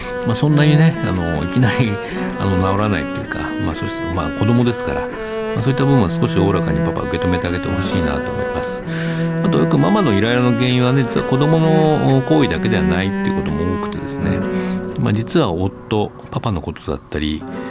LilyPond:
\new Staff \with { instrumentName = "cello" } { \time 4/4 \tempo 4 = 129 b4 e4 e'8 d'8 cis'8 b8 | ais8 fis8 b4 cis'4 dis'4 | e'4 cis'4 b4 a4 | b4 e2 b4 |
cis'4 b2 e4~ | e4 e'4 cis'4 ais4 | b4 fis8 ais8 b4 fis4 | g4 gis4 cis4 fis4 | }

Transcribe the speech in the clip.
まあ、そんなにねあのいきなりあの治らないっていうか、まあ、そしてまあ子供ですから、まあ、そういった部分は少しおおらかにパパ受け止めてあげてほしいなと思います。あとよくママのイライラの原因はね実は子供の行為だけではないっていうことも多くてですね、まあ、実は夫パパのことだったり、